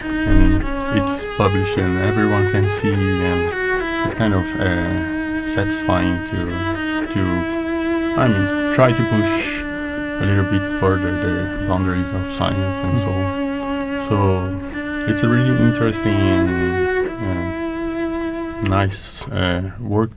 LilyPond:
\new Staff \with { instrumentName = "cello" } { \time 4/4 \tempo 4 = 102 dis'4 cis'4 gis'4 fis'4~ | fis'8 gis'16 a'16 gis'4 fis'8 e'8 dis'4~ | dis'2. e'8 dis'8 | e'2 d'4 e'4 |
d'1 | cis'1~ | cis'4 d'2 e'4 | fis'4 e'2. | }